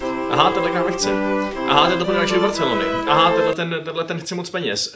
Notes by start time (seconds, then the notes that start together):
0.00 C3 E4 G4 C5
0.27 D3
0.53 E3
0.73 F3
0.99 G3 D4 B4
1.52 C3 E4 C5
2.03 G3 G4 B4 D5
2.27 F4 A4
2.52 G#3 E4 B4 E5
3.04 A3 A4 C5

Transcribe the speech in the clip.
Aha, tenhle k nám nechce. Aha, tenhle bude radši do Barcelony. Aha, tenhle ten, tenhle ten chce moc peněz.